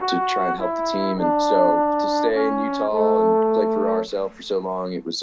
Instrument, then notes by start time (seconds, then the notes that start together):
trombone
0.00 F#4
0.59 E4
1.17 D4
2.32 C#4
2.91 A3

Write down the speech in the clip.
to try and help the team. And so to stay in Utah and play for RSL for so long, it was